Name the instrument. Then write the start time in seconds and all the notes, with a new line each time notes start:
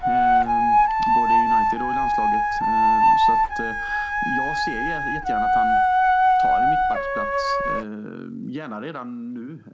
flute
0.00 F#5
0.46 G#5
0.87 A5
1.74 G#5
2.59 A5
3.49 G#5
5.23 F#5
6.94 C#5